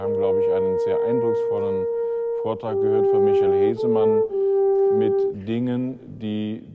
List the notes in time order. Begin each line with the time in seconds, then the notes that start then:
0.00 A#4
2.67 G4
3.75 A4
4.29 G4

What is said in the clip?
haben, glaube ich, einen sehr eindrucksvollen Vortrag gehört von Michael Hesemann mit Dingen, die